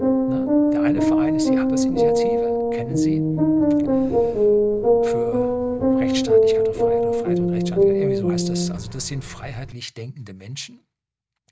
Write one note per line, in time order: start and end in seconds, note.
0.00 0.46 C4
0.46 0.95 D4
0.97 1.45 D#4
1.45 1.93 C4
1.95 2.90 A#3
2.90 3.37 D#3
3.37 3.60 D#4
3.60 3.84 D4
3.86 4.10 C4
4.12 4.34 A#3
4.34 4.82 G#3
4.83 5.31 A#3
5.31 5.80 B3
5.80 6.26 C4
6.26 6.75 A3
6.78 7.25 A#3
7.25 7.73 F3
7.74 8.22 G3
8.22 8.71 F3